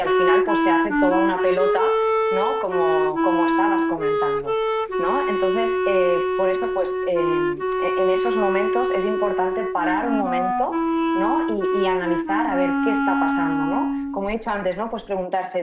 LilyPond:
\new Staff \with { instrumentName = "clarinet" } { \time 4/4 \tempo 4 = 135 fis'4 e'4 d'8 e'8 fis'8 gis'8 | a'2 fis'4 e'4~ | e'4 gis'4 a'4 fis'4~ | fis'1 |
f'4 fis'2.~ | fis'2 dis'8 cis'8 b4 | e'2 fis'4 e'8 dis'8 | cis'1 | }